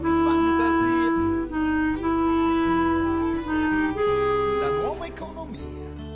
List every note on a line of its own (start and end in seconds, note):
0.00 1.48 E4
1.48 1.97 D#4
1.99 3.43 E4
3.43 3.93 D#4
3.93 4.92 G#4